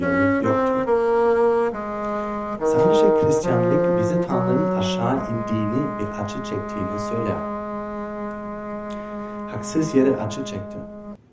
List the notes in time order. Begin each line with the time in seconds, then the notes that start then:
0.00 C#4
0.43 C4
0.86 A#3
1.72 G#3
2.58 D#3
3.42 F3
4.28 F#3
5.15 G#3